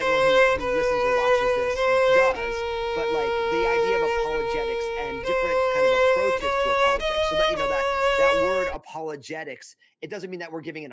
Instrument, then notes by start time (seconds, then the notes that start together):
violin
0.00 C5
0.59 B4
1.75 C5
2.34 A#4
5.23 C5
6.41 C#5
6.99 D#5
7.56 C#5